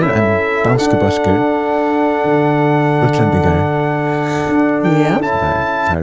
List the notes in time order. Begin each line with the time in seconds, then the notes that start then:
0.00 C#4 E4 A4 E5
0.76 D4 F#5
2.23 D3
4.48 D4
4.83 G5
5.21 C#4 E4 A5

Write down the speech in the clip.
er en danske bøsker, utlänningar. Ja. Så där där